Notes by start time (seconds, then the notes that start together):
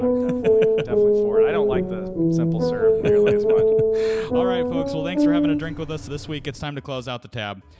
0.00 B3
0.43 A3
0.89 G#3
1.32 A3
1.50 G#3
1.72 F#3
2.15 E3
2.59 B3
2.78 A3
3.02 G#3
3.42 A3
4.30 B3
4.73 C#4
5.14 D4